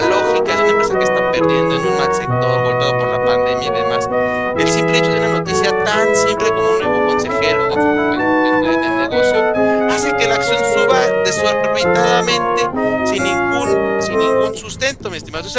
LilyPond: <<
  \new Staff \with { instrumentName = "trumpet" } { \time 4/4 \tempo 4 = 132 b'4 e''4 dis''4 cis''4~ | cis''4 dis''2. | cis''4 dis''4 e''2 | cis''8 d''8 e''4 cis''4 d''4 |
e''4 fis''4 a''4 gis''4 | fis''4 gis''8 fis''8 f''2 | dis''2 f''8 dis''8 cis''4 | dis''4 f''4 dis''2 | }
  \new Staff \with { instrumentName = "horn" } { \time 4/4 fis'4 gis'8 ais'8 b'2 | ais'4 b'2. | cis''4 b'2. | a'4 b'4 a'4 gis'4 |
a'2 b'4. cis''8 | dis''2 cis''2~ | cis''4 c''2 ais'4 | gis'8 fis'8 f'4 ais'4 c''4 | }
  \new Staff \with { instrumentName = "trombone" } { \time 4/4 dis'4 e'4 fis'4 gis'4 | fis'1~ | fis'2 gis'2 | fis'4 e'2 d'4 |
e'4 d'8 e'8 fis'4 e'4 | b'8 a'8 gis'2 ais'4~ | ais'4 gis'4 a'4 f'4 | dis'4 cis'2 c'4 | }
  \new Staff \with { instrumentName = "tuba" } { \time 4/4 b8 ais8 gis4 fis4 e4 | fis4 b,2 b4 | ais4 b4 e2 | fis4 gis4 a4 b4 |
cis'4 d'4 dis'4 e'4 | b4 c'4 cis'4 ais8 gis8 | fis4 gis4 f4 ais4 | c'4 cis'4 g4 a4 | }
>>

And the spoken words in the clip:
lógica de una empresa que está perdiendo en un mal sector, golpeado por la pandemia y demás, el simple hecho de una noticia tan simple como un nuevo consejero en, el negocio hace que la acción suba desorbitadamente sin ningún, sin ningún sustento, mi estimado. Eso